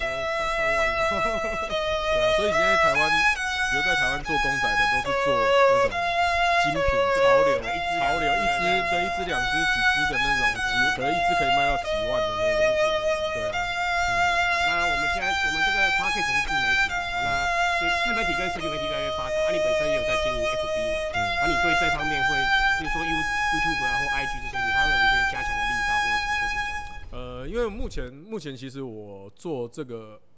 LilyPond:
\new Staff \with { instrumentName = "violin" } { \time 4/4 \tempo 4 = 71 e''2 dis''4 e''8 gis''8 | fis''4 gis''4 cis''4 f''4 | cis''4 f''2 fis''4 | gis''8 fis''8 f''4 dis''2 |
f''2 g''4 gis''8 g''8 | f''2 dis''2~ | dis''4 f''4 g''4 gis''4~ | gis''4 g''4 gis''2 | }